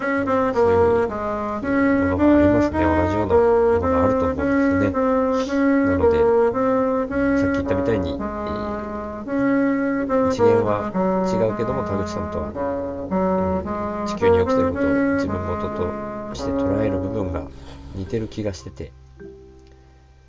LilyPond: \new Staff \with { instrumentName = "bassoon" } { \time 4/4 \tempo 4 = 110 cis'8 c'8 ais4 gis4 cis'4 | d'4 dis'4 ais4 c'4 | cis'4 c'4 cis'4 ais4 | c'4 cis'4 cis4 gis4~ |
gis4 cis'4. c'8 ais8 gis8 | fis4 gis2 cis4 | fis4 gis4 ais8 c'8 cis'4 | gis2 cis2 | }